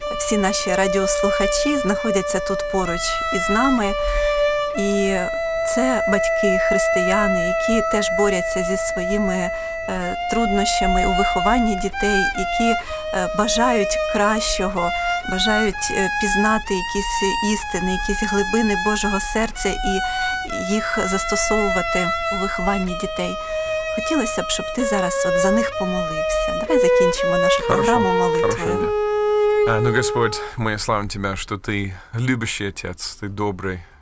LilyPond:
\new Staff \with { instrumentName = "violin" } { \time 4/4 \tempo 4 = 63 d''2. e''4 | d''4 e''2.~ | e''2~ e''8 f''4.~ | f''8 g''8 f''8 dis''2 f''8 |
fis''8 gis''4 ais''4 gis''4.~ | gis''8 fis''4 e''2~ e''8 | dis''2 cis''4 dis''4 | b'8 cis''8 ais'4 gis'2 | }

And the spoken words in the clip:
всі наші радіослухачі знаходяться тут поруч із нами, і це батьки, християни, які теж борються зі своїми е, труднощами у вихованні дітей, які е, бажають кращого, бажають е, пізнати якісь істини, якісь глибини Божого серця і їх застосовувати у вихованні дітей. Хотілося б, щоб ти зараз от за них помолився. Давай закінчимо нашу Хорошо. программу молитвою. Хорошо, а, ну, Господь, мы славим Тебя, что Ты любящий Отец, Ты добрый,